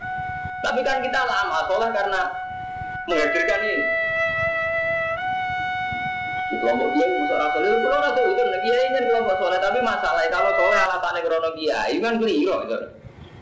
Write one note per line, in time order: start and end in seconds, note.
0.00 3.10 F#5
3.10 5.17 E5
5.17 10.34 F#5
10.36 10.86 E5